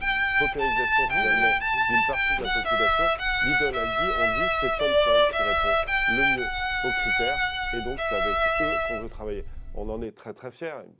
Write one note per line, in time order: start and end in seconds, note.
0.00 0.53 G5
0.58 1.09 A5
1.09 1.60 G5
1.60 2.12 A5
2.12 2.39 G5
2.44 2.65 F#5
2.65 3.18 E5
3.19 3.72 F#5
3.73 4.79 E5
4.79 5.32 D5
5.32 5.85 E5
5.87 6.37 G5
6.37 7.97 F#5
7.97 9.03 E5